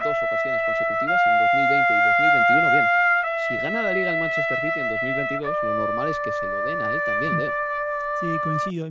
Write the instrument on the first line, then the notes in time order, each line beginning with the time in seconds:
trumpet
0.00 E5
1.07 F5
3.23 E5
5.43 D5